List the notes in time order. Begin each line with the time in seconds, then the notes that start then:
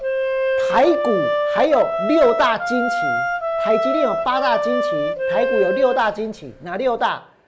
0.00 C5
0.81 D5
1.70 E5
2.58 F5
3.40 E5
4.30 D5
5.16 C5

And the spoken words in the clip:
台股还有六大惊奇。台积电有八大惊奇，台股有六大惊奇，哪六大？